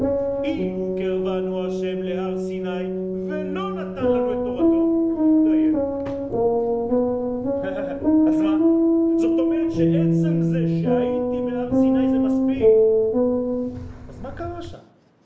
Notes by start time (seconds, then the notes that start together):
0.00 C#4
0.56 F#3
4.01 B3
4.59 E4
5.15 D#4
5.73 C#4
6.32 A#3
6.89 B3
7.44 C#4
8.03 D#4
8.58 E4
9.74 E3
10.84 B3
11.70 C4
12.60 A3
13.13 B3